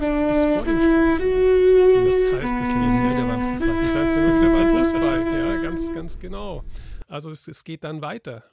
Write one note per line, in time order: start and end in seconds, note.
0.00 0.60 D4
0.65 1.19 E4
1.19 2.39 F#4
2.41 3.60 B3
3.60 6.00 E4